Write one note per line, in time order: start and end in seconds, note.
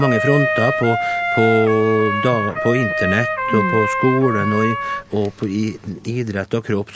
0.00 0.83 D#5
0.83 1.66 F5
1.66 2.50 C#5
2.55 3.36 D#5
3.36 4.20 C5
4.21 5.04 C#5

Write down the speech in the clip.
mange fronter. På, på, da, på internett og på skolen og, i, og på i, idrett og kropp.